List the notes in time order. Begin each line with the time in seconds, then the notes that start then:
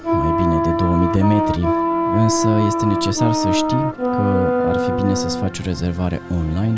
0.00 E4
1.17 D#4
1.58 E4
3.13 D#4
3.95 B3